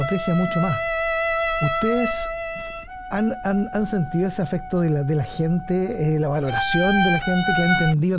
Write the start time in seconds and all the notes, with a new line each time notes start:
0.00 E5
2.87 F#5
6.48 G5
7.21 F#5